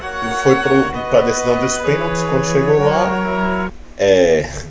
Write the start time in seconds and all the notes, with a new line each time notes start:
0.00 A#3 F#4 C#5 F#5
0.93 B3 B4 D#5
1.82 E3 G#4 C#5
2.76 F#3 F#4 A#4
3.23 E4